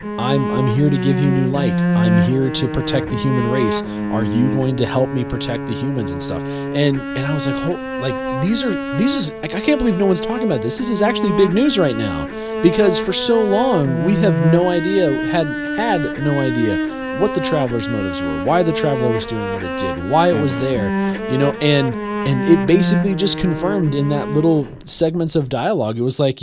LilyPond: \new Staff \with { instrumentName = "cello" } { \time 4/4 \tempo 4 = 78 gis4 fis4 f4 dis4 | gis4 gis,4 cis2~ | cis4 cis'4 c'4 cis'4 | a2 gis4 cis'4 |
a4 b4 e4 dis'4 | d'4 dis'4 c'4 cis'4 | a4 ais8 c'8 cis'4 g8 a8 | ais8 gis8 g8 f8 dis4 gis4 | }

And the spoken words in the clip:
i'm i'm here to give you new light. I'm here to protect the human race. Are you going to help me protect the humans and stuff? And and i was like oh like these are these is like i can't believe no one's talking about this. This is actually big news right now because for so long we have no idea had had no idea what the traveler's motives were why the traveler was doing what it did why it was Mhm. there you know? And and it basically just confirmed in that little segments of dialogue it was like